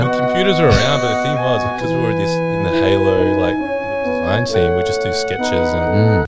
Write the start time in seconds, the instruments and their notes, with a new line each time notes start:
0.00 tuba B3, trombone F#4, horn D#5, trumpet F#5
1.35 trumpet G#5
1.78 tuba E3, trombone E4, horn B4
2.69 tuba E4
3.16 tuba D#4
3.58 tuba C#4, horn C#5
4.03 tuba B3
4.49 tuba A3, trumpet F#5
5.37 tuba B3, trombone D#4, horn B4
5.84 horn A4